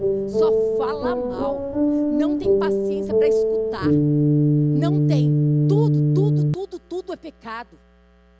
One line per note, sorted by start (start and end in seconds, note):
0.00 0.32 G3
0.32 1.01 A3
1.02 1.36 B3
1.38 1.72 C#4
1.73 2.42 D4
2.43 3.09 G3
3.09 3.78 A3
3.81 6.54 D3